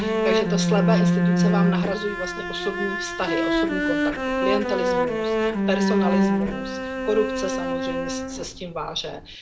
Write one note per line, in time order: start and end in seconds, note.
0.00 0.44 A3
0.44 1.83 F3
1.87 3.25 F4
3.25 3.68 E4
3.68 4.14 D4
4.15 4.62 C4
4.62 5.08 B3
5.08 5.53 A3
5.53 6.46 G3
6.51 8.35 C4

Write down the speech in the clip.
Takže ta slabé instituce vám nahrazují vlastně osobní vztahy, osobní kontakty, klientelismus, personalismus, korupce samozřejmě se s tím váže,